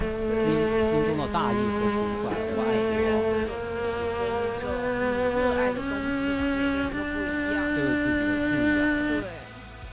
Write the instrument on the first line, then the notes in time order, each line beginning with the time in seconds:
cello
0.00 A3
1.14 G#3
2.33 A3
3.46 A#3
4.61 B3
5.76 C#4
6.92 D4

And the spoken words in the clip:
心心中的大义和情怀， 我爱每个人国，都有自己的那种嗯热爱的东西嘛，每个人都不一样。都有自己的信仰。对，